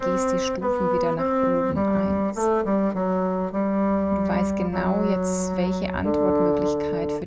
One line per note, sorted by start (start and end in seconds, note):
0.00 0.58 C4
0.61 1.17 B3
1.17 1.74 C4
1.74 2.33 G3
2.35 2.64 A3
2.64 2.94 G3
2.94 3.51 F#3
3.51 4.69 G3
4.71 6.02 F#3
6.02 7.20 D3